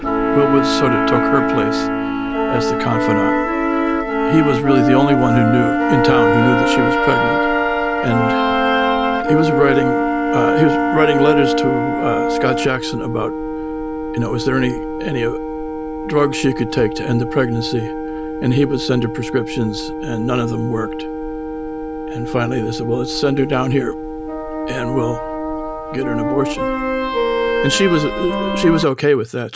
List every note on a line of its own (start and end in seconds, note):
0.00 2.32 A2
0.00 2.90 C#4
0.00 2.33 E4
0.00 2.31 A4
2.31 2.89 A3
2.31 5.79 A4
2.31 4.62 E5
2.89 3.47 B3
2.89 3.45 D4
3.45 4.05 C#4
3.45 4.02 E4
4.04 4.62 A3
4.04 4.62 C#4
4.62 5.20 D4
4.62 8.06 D4
4.62 12.69 F5
5.20 5.77 C4
5.77 6.35 A#3
5.77 8.07 A#4
6.38 6.95 C4
6.95 8.08 D4
8.06 9.24 A3
8.06 9.22 C4
8.06 9.23 C5
9.23 12.67 A#3
9.23 12.69 D4
9.23 26.55 A#4
12.67 24.21 D#3
12.67 28.84 D#4
12.67 28.84 G5
24.26 25.99 D#4
25.99 26.56 D4
26.55 27.12 C4
26.55 28.84 C5
27.12 27.68 A#3
27.68 28.26 G#3
28.27 28.84 G3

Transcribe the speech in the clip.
Will sort of took her place as the confidant. He was really the only one who knew in town who knew that she was pregnant, and he was writing uh, he was writing letters to uh, Scott Jackson about, you know, is there any any uh, drugs she could take to end the pregnancy, and he would send her prescriptions, and none of them worked. And finally, they said, "Well, let's send her down here, and we'll get her an abortion." And she was uh, she was okay with that.